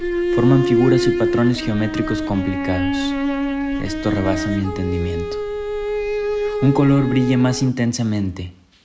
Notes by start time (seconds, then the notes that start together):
0.00 F4
1.55 D#4
2.32 C#4
3.84 D#4
4.63 G#4